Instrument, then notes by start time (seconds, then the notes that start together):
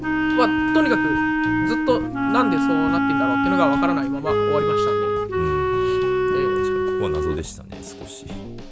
clarinet
0.00 D#4
2.11 C#4
4.22 G#4
5.28 F#4